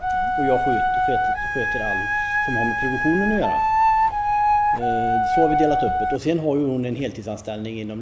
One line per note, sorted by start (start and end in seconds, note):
0.00 1.34 F#5
1.34 3.39 G#5
3.41 4.09 A5
4.10 4.78 G#5
4.79 6.16 F#5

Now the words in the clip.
Ja. Och jag sköter, sköter all som har med produktionen att göra. Eh, så har vi delat upp det och sen har ju hon en heltidsanställning inom